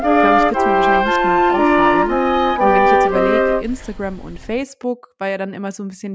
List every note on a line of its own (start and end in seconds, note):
0.00 0.53 D4
0.00 0.54 G#4
0.00 0.52 D5
0.00 0.51 F5
0.52 1.04 E4
0.52 1.04 G4
0.52 1.53 C5
0.52 1.05 G5
1.04 1.55 F4
1.04 2.58 F4
1.04 1.56 A5
1.53 2.07 D4
1.53 2.04 D5
1.53 2.07 A#5
2.08 2.55 C4
2.08 2.59 D#5
2.08 2.59 G#5
2.55 3.06 B3
2.55 3.63 G4
2.55 3.10 D5
2.55 3.10 G5
3.10 3.63 C4
3.10 3.61 C5
3.10 3.63 D#5